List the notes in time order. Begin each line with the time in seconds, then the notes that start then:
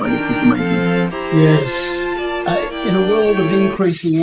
0.00 D#3 D4 A#4 G5
0.54 F3 C4 A4 F5
1.09 E4 G4 C5 A#5
1.62 F4 A5
2.17 A#3 D5
2.45 C#5
2.70 E4 D5 G5
2.98 D4
3.23 A3 E4 C#5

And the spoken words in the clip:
I guess is the main thing. Yes. Uh, in a world of increasing